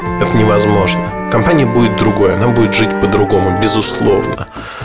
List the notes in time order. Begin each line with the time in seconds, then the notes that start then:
0.00 F3 F4 A4 C5
0.57 D#4
1.10 F#3 D4 D5
1.65 C5
2.16 G3 A#4
2.73 G4
3.26 C3 D#4 A4
3.82 A3 F#4 A#4
4.09 E4 C5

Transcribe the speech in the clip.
Это невозможно. Компания будет другой, она будет жить по-другому, безусловно.